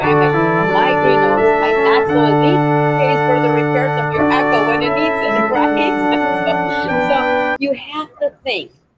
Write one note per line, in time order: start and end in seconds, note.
0.01 0.33 D3
0.01 0.33 F#4
0.01 6.89 A4
0.01 1.36 D5
0.33 0.66 E3
0.33 0.67 E4
0.66 1.00 F#3
0.66 1.72 D4
1.02 1.37 G3
1.36 2.06 A3
1.36 2.05 E5
1.73 2.07 C#4
2.06 4.13 D3
2.06 4.16 D4
2.06 4.12 F#5
4.12 4.84 D4
4.12 4.82 F#4
4.12 4.81 D5
4.82 5.53 C#4
4.82 5.51 E4
4.82 5.53 E5
5.52 7.56 D4
5.52 6.21 D4
5.52 6.88 F#5
6.21 6.89 C#4
6.88 7.56 B3
6.88 7.56 B4
6.88 7.56 G5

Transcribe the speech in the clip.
I managed my Green Oaks. My not so elite pays for the repairs of your Echo when it needs it, right? Mhm. So, so you have to think